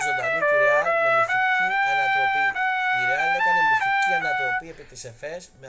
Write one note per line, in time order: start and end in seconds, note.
0.00 0.21 F#5
0.22 0.41 E5
0.41 0.83 D5
0.84 1.26 E5
1.28 1.69 F#5
1.69 2.54 G5
2.54 3.17 F#5
3.18 3.39 G5
3.39 3.80 A5
3.80 4.21 G5
4.21 4.63 F#5